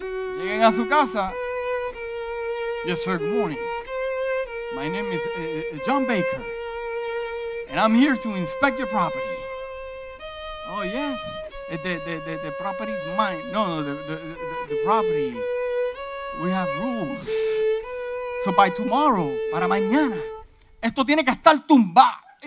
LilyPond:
\new Staff \with { instrumentName = "violin" } { \time 4/4 \tempo 4 = 94 fis'2 b'4 ais'4~ | ais'4 gis'8 ais'8 c''4 ais'4~ | ais'4 c''4 ais'2 | c''1 |
dis''2 cis''2~ | cis''2~ cis''8 b'8 a'4 | b'4 cis''2 a'4 | b'2 a'2 | }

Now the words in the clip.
lleguen a su casa. Yes, sir, good morning. My name is uh, uh, John Baker. And I'm here to inspect your property. Oh, yes. Eh, the, the, the, the property is mine. No, no, the, the, the, the property. We have rules. So by tomorrow, para mañana, esto tiene que estar tumbado.